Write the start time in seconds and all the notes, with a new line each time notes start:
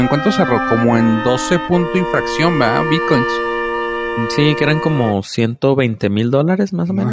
0.00 C4 D#5 G5
0.43 D5
0.86 D#4 D#5 A5
1.70 A#3 F4 D5 A#5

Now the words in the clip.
¿En cuánto cerró? Como en 12 punto y fracción, ¿verdad? Bitcoins. Sí, que eran como 120 mil dólares más o menos.